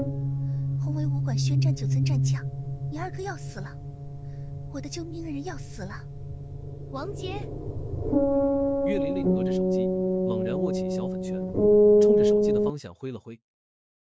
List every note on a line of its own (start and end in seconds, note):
0.00 8.08 C#3
8.11 9.24 C#4
9.24 11.54 F#3
11.56 12.70 G#3